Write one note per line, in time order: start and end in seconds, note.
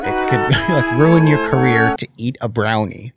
0.00 0.50 D#4
0.00 0.52 F#4
0.00 0.26 B4
0.00 0.49 F#5
0.27 0.51 A4
0.52 1.49 E4
0.52 1.01 E4
0.52 0.98 G#4
0.52 1.50 G#5
0.98 1.96 A3
0.98 1.23 C#5
1.24 1.49 C5
1.50 1.71 D#4
1.50 1.96 C#5
1.50 1.96 F#5
1.71 1.95 C#4